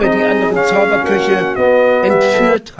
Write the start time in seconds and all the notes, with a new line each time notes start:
0.00 C4 D#4 G#4 D#5
0.51 C#4 F5
1.01 A#3 F#4 F#5
1.55 B3 D#5
2.06 G3 G4 E5
2.32 F#3 A4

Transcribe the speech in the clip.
er die anderen Zauberköche entführt